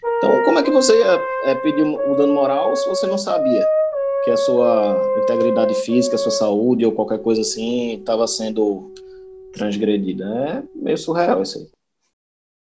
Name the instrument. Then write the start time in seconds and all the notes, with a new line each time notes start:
horn
0.03 A#4
0.63 C5
1.94 C#5
3.28 D#5
3.92 C#5
4.57 C5
5.88 C#5
6.53 F#4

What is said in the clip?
Então, como é que você ia é, pedir o dano moral se você não sabia que a sua integridade física, a sua saúde ou qualquer coisa assim estava sendo transgredida? É meio surreal isso aí.